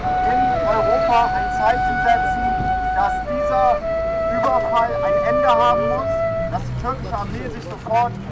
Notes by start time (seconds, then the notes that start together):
0.00 F#5
0.55 E5
1.09 F#5
3.25 D5
3.80 E5
4.88 D5
5.97 E5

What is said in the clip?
in Europa ein Zeichen setzen, dass dieser Überfall ein Ende haben muss, dass die türkische Armee sich sofort